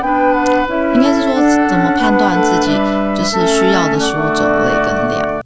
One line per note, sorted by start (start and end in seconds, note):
0.00 0.66 B3
0.00 0.67 D4
0.00 1.03 B4
0.00 0.33 G5
0.33 0.66 F#5
0.66 1.32 C#4
0.66 1.33 E4
0.66 1.34 E5
1.03 1.99 A4
1.33 3.31 D4
1.33 1.67 D4
1.33 2.65 F#5
1.67 1.99 C#4
1.99 2.32 B3
1.99 3.31 B4
2.32 2.65 A3
2.65 3.30 G3
2.65 3.97 E5
3.30 4.13 A3
3.30 4.14 C#4
3.30 3.98 A4
3.98 5.41 F#4
3.98 5.41 D5
4.13 5.41 D3
4.13 5.41 A3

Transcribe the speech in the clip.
应该是说怎么判断自己就是需要的食物种类跟量，